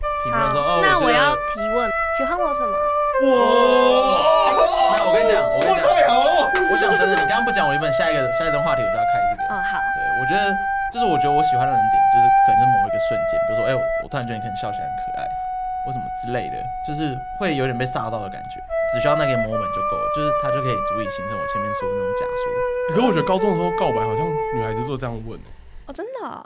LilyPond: \new Staff \with { instrumentName = "flute" } { \time 4/4 \tempo 4 = 77 d''2 e''4 d''4 | c''4 d''4 e''4. f''8 | g''2 e''4. f''8 | g''2 fis''4 g''4~ |
g''8 e''4. fis''2~ | fis''1 | e''4 d''2 cis''4 | b'2 a'2 | }